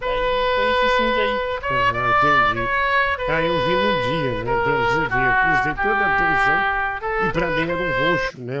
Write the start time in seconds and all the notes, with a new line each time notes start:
0.01 B4
1.62 C#5
1.93 D5
2.55 C#5
3.18 B4
4.46 A#4
5.09 F#4
5.76 G4
7.01 A4
7.34 B4
7.68 C5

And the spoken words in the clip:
Daí foi esse cinza aí. Ah, entendi. Ah, eu vi no dia, né? Pra você ver, eu prestei tanta atenção que pra mim era o roxo, né?